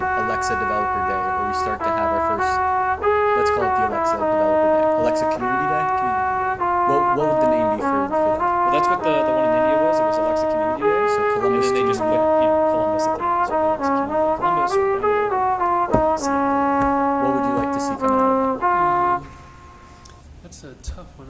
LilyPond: \new Staff \with { instrumentName = "trombone" } { \time 4/4 \tempo 4 = 100 fis'2. e'4 | fis'4 gis'4 fis'8 e'8 dis'4~ | dis'4 fis'2 f'4 | dis'4 cis'8 dis'8 f'4 dis'4~ |
dis'2 gis'4 g'4 | dis'2 f'8 dis'8 cis'8 dis'8 | f'8 g'8 gis'8 fis'8 f'8 dis'8 cis'4~ | cis'2 c'4 f'4 | }